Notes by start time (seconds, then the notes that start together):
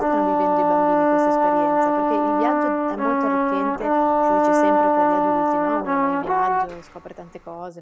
0.00 D4
2.97 C#4
3.79 D4
5.84 C#4
6.27 F#4